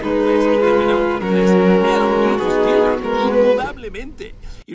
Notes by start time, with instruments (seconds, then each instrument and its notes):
0.00 cello G#3, violin D#4 B4, horn G#4
0.60 violin F4
1.19 cello F#3, horn C#4, violin F#4 A#4
1.81 cello G#3
2.37 cello B3, horn D#4, violin G#4
2.98 cello G#3, horn B3, violin A#4
3.31 violin B4